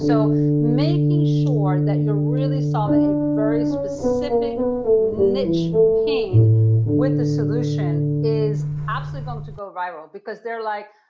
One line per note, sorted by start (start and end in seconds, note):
0.00 2.86 D3
2.86 3.70 D4
3.70 3.98 C#4
4.02 4.29 B3
4.29 4.57 A#3
4.57 4.84 B3
4.84 5.12 A3
5.17 5.44 G3
5.44 5.72 E3
5.72 6.29 A3
6.32 6.85 A2
6.85 8.57 D3